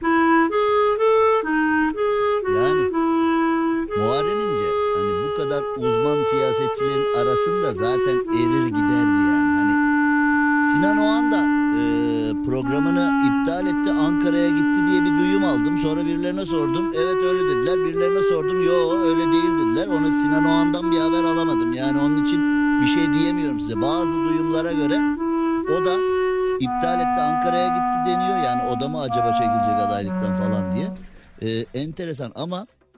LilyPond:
\new Staff \with { instrumentName = "clarinet" } { \time 4/4 \tempo 4 = 62 e'8 gis'8 a'8 dis'8 gis'8 fis'8 e'4 | gis'2 a'4 gis'4 | fis'8 e'8 d'2.~ | d'4 cis'4 d'2~ |
d'4 e'8 fis'4 g'8 fis'8 e'8~ | e'8 d'4 e'4 d'4.~ | d'8 e'4 d'8 e'8 fis'4 b8~ | b2 ais4 fis4 | }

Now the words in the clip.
Yani Muharrem İnce hani bu kadar uzman siyasetçilerin arasında zaten erir giderdi yani. Hani Sinan Oğan da e, programını iptal etti Ankara'ya gitti diye bir duyum aldım. Sonra birilerine sordum evet öyle dediler birilerine sordum yo öyle değil dediler. Ona Sinan Oğan'dan bir haber alamadım yani onun için bir şey diyemiyorum size. Bazı duyumlara göre o da iptal etti Ankara'ya gitti deniyor yani o da mı acaba çekilecek adaylıktan falan diye e, enteresan ama